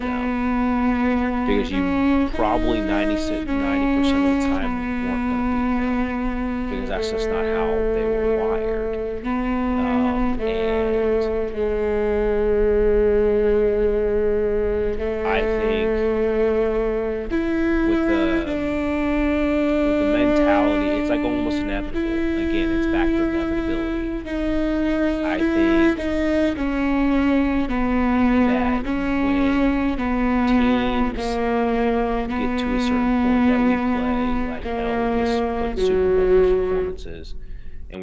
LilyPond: \new Staff \with { instrumentName = "viola" } { \time 4/4 \tempo 4 = 52 b4. cis'8 dis'4 cis'4 | b2 a2 | b4 a4 gis2~ | gis4 a2 e'4 |
d'2. e'4~ | e'4 dis'4 e'8 dis'8 cis'4 | b4 cis'4 b4 ais4 | b2 ais4 fis4 | }